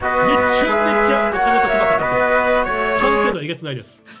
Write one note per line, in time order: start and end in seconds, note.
0.00 0.66 B3
0.00 0.67 F#4
0.00 1.33 B4
0.00 0.68 D#5
0.66 1.32 G#3
0.66 1.32 G#4
0.66 1.34 E5
1.32 1.99 A#3
1.32 2.98 F#4
1.32 1.99 C#5
1.32 1.67 F#5
1.67 1.98 E5
1.98 2.67 B3
1.98 2.64 B4
1.98 2.65 D#5
2.64 3.01 A3
2.64 3.31 C#5
2.64 3.32 C#5
2.99 3.34 G#3
2.99 3.32 G#4